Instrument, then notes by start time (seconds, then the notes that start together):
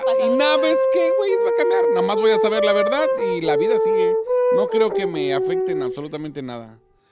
horn
0.00 C5
1.28 A#4
2.12 A4
2.54 D5
2.97 C5
3.18 A#4
3.43 A4
4.26 B4
4.69 A4
4.90 G4
5.12 F#4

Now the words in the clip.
y naves, ¿qué, güey? Va a cambiar. Nada más voy a saber la verdad y la vida sigue. No creo que me afecten absolutamente nada.